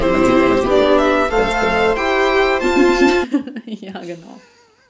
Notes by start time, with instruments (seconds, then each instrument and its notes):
0.00 bassoon C4, viola E4 G4, violin C5
0.64 bassoon B3, viola D4, violin D5
0.98 violin E5
1.29 bassoon A3, viola A4 C5, violin F5
1.95 bassoon E4, viola G4, violin G5
2.60 viola F4, bassoon F4, violin A5